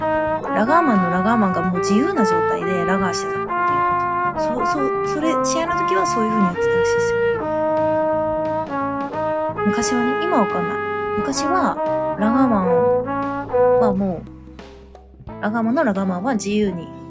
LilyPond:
\new Staff \with { instrumentName = "trombone" } { \time 4/4 \tempo 4 = 138 dis'4 cis'8 fis'2~ fis'8 | g'4 a'4 g'2 | f'2 dis'8 f'8 g'4 | c'4 f'2 ais'4~ |
ais'4 dis'2. | cis'4 dis'4 gis'2~ | gis'2 cis'4 dis'4 | cis'4 b4 cis'4 b4 | }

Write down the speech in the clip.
う、ラガーマンのラガーマンがもう自由な状態でラガーしてたっていうこと、そう、そう、それ、試合の時はそういう風にやってたらしいですよ。昔はね、今わかんない。昔は、ラガーマンはもう、ラガーマンのラガーマンは自由に、